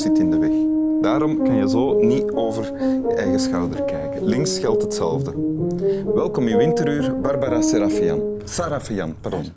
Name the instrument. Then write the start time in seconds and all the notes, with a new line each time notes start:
tuba
0.00 D#4
1.38 C4
1.88 G#3
2.33 C#4
2.79 C4
3.03 A#3
3.23 C4
3.75 C#4
4.19 F#3
4.65 G#3
5.11 C#3
5.34 D#3
5.59 F3
5.80 G3
6.05 G#3
6.51 A#3
6.98 C4
7.23 C#4
7.46 D#4
7.90 G#3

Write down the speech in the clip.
zit in de weg. Daarom kan je zo niet over je eigen schouder kijken. Links geldt hetzelfde. Welkom in Winteruur, Barbara Serafian. Sarafian, pardon.